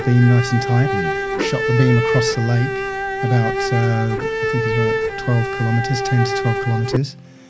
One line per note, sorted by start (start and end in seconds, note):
0.00 1.38 G4
1.41 2.33 A4
2.33 4.18 G4
4.19 5.09 A4
5.09 6.93 G4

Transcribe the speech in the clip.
beam nice and tight. Hmm. Shot the beam across the lake about, uh, I think it's about 12 kilometers, 10 to 12 kilometers.